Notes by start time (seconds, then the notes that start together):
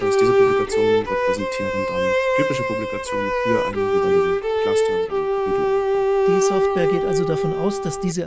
0.00 G4
0.70 A4
1.05 B4
1.37 C5
3.06 B4
3.74 G4
4.42 A4
5.09 G4